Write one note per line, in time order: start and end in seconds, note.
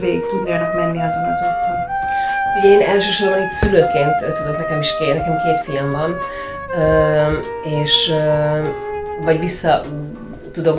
0.00 0.45 A#4
0.45 0.92 D#5
0.94 1.87 F5
1.87 2.80 G5
2.80 3.75 G#5
3.79 4.20 F5
4.20 5.15 D#5
5.16 5.63 F5
5.66 6.68 C#5
6.68 7.15 C5
7.16 8.58 A#4
8.60 9.54 G#4